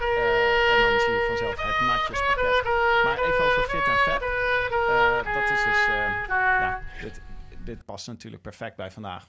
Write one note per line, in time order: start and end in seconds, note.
0.00 1.57 A#4
1.57 2.09 D#5
2.12 2.37 C#5
2.37 2.63 B4
2.64 3.16 A#4
3.16 3.68 B4
3.68 4.20 C#5
4.21 4.70 B4
4.70 5.22 A#4
5.25 6.28 G#4
6.28 6.80 F#4